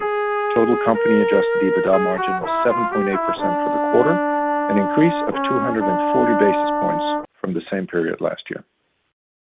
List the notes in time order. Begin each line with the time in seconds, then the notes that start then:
0.00 G#4
0.94 A#4
1.92 G#4
2.17 F#4
2.44 E4
2.68 F4
2.91 G4
3.13 E4
3.38 D4
5.33 C#4
5.78 D4